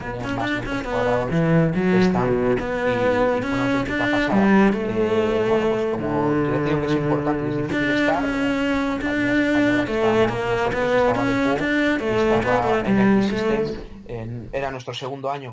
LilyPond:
\new Staff \with { instrumentName = "cello" } { \time 4/4 \tempo 4 = 140 b8 cis'8 d'8 cis'8 b4 e4 | fis4 b,4 b2 | cis'4 d'4 g4 a4~ | a2 d2~ |
d2 d'4 cis'4~ | cis'4 d'2 a4 | ais4 b4 cis'4 d'4 | a4 b8 a8 g4 a4 | }